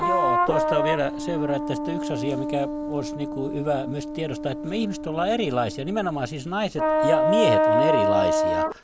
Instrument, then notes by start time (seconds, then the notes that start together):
trombone
0.00 F4
0.50 D#4
0.98 D4
6.77 D#4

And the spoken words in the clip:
Joo, tuosta on vielä sen verran, että sitten yksi asia, mikä olisi niin kuin hyvä myös tiedostaa, että me ihmiset ollaan erilaisia. Nimenomaan siis naiset ja miehet on erilaisia